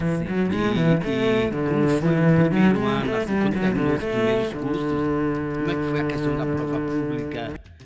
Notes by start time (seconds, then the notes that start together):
0.00 E3
0.27 F#3
0.51 G#3
0.75 E3
1.03 A3
1.51 D3
2.01 E3
2.51 F#3
2.75 G#3
3.06 A3
3.27 G3
3.54 F#3
3.75 D3
4.00 A3
4.53 D3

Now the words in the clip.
Sim. E, e como foi o primeiro ano, assim, quando terminou os primeiros cursos, como é que foi a questão da prova pública?